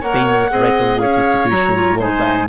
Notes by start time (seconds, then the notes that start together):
0.00 A#3 A#4 C#5 F#5
0.50 C4 G#4 D#5
0.98 C#4 C#5 F5
1.49 F#3 F#4 A#5
1.73 F4
1.98 G#3 D#4 C5 G#5